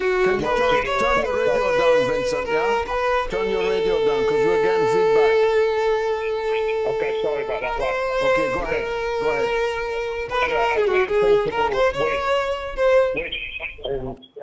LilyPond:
\new Staff \with { instrumentName = "violin" } { \time 4/4 \tempo 4 = 146 fis'4 b'4 cis''4 b'4~ | b'2 ais'4 b'4 | a'1~ | a'1~ |
a'2~ a'8 ais'8 c''4~ | c''4 ais'2.~ | ais'4 b'8 ais'8. gis'16 fis'8 gis'4 | ais'8 c''8 cis''2 c''4 | }